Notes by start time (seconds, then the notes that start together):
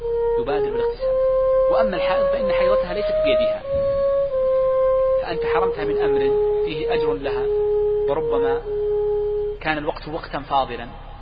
0.00 A#4
0.46 G#4
0.70 A#4
0.99 C5
1.92 C#5
2.38 C5
2.86 D#5
3.61 C#5
4.29 C5
5.27 A#4
5.75 G#4
6.71 A#4
7.20 G#4
8.15 A#4
8.62 G#4